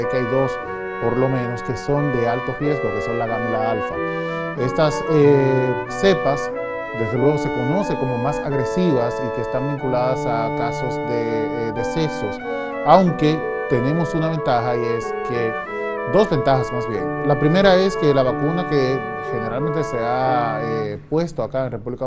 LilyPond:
<<
  \new Staff \with { instrumentName = "trumpet" } { \time 4/4 \tempo 4 = 92 d''4 cis''2 d''4 | e''4 d''8 cis''8 d''4 cis''4 | b'4 d''4 e''4 fis''4 | gis''4 a''2 fis''4~ |
fis''2 g''4 fis''8 e''8 | d''2 cis''4. d''8 | e''8 d''8 cis''4 d''4 cis''4 | d''2 cis''4 d''4 | }
  \new Staff \with { instrumentName = "horn" } { \time 4/4 b'4 ais'2 b'4 | cis''4 b'2 ais'4 | fis'4 b'4. a'4. | b'4 cis''2 a'4~ |
a'2 b'4 cis''4 | b'2 a'2 | b'4 a'2.~ | a'1 | }
  \new Staff \with { instrumentName = "trombone" } { \time 4/4 fis'1 | g'4 fis'4 g'8 e'8 cis'8 d'16 e'16 | d'4 fis'4 e'4 d'4~ | d'4 e'2 d'4~ |
d'2. cis'4 | fis'4 e'2 fis'4 | e'2 fis'4 g'8 e'8 | fis'2 e'4 fis'4 | }
  \new Staff \with { instrumentName = "tuba" } { \time 4/4 b4 fis2 b4 | ais4 b4 e4 fis4 | b,4 b4 cis'4 d'4 | b4 a2 d4~ |
d4 d'4 b4 ais4 | b8 a8 gis4 a4 gis8 fis8 | gis4 a4 d4 a4 | d4 fis8 g8 a4 d4 | }
>>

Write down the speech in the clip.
es que hay dos por lo menos que son de alto riesgo, que son la gamma y la alfa. Estas eh, cepas desde luego se conoce como más agresivas y que están vinculadas a casos de eh, decesos, aunque tenemos una ventaja y es que, dos ventajas más bien. La primera es que la vacuna que generalmente se ha eh, puesto acá en República